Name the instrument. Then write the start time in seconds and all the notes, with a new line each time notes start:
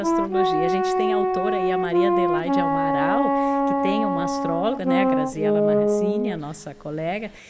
saxophone
0.00 E4
0.28 F#4
1.87 F4
2.40 C#4
4.80 C4
5.32 G#3